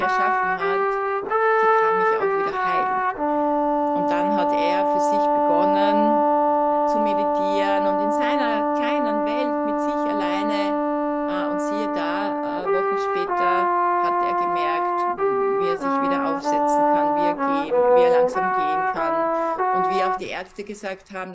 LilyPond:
\new Staff \with { instrumentName = "trombone" } { \time 4/4 \tempo 4 = 95 fis'4 g'4 a'4. g'8 | fis'4 d'2.~ | d'1~ | d'1~ |
d'1 | g'4 f'2. | g'4 cis'4 d'4. cis'8 | b4 fis'4 e'4 fis'4 | }